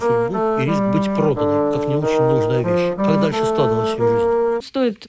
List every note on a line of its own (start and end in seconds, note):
0.00 0.29 A#3
0.32 0.65 A3
0.66 1.32 G3
1.34 2.00 D3
2.00 2.62 D#3
2.62 2.95 F3
2.97 3.30 G3
3.31 3.97 A3
3.98 4.60 A#3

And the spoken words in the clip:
судьбу и риск быть проданной, как не очень нужная вещь. Как дальше складывалась ее жизнь? Стоит